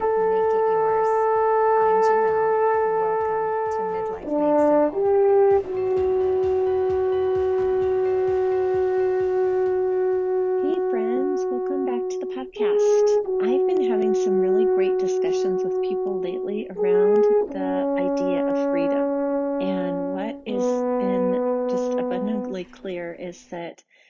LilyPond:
\new Staff \with { instrumentName = "horn" } { \time 4/4 \tempo 4 = 85 a'1~ | a'2 d'4 g'4 | fis'1~ | fis'1~ |
fis'4.~ fis'16 gis'4 fis'4~ fis'16~ | fis'2.~ fis'8. gis'16~ | gis'8. cis'2.~ cis'16~ | cis'4 b2. | }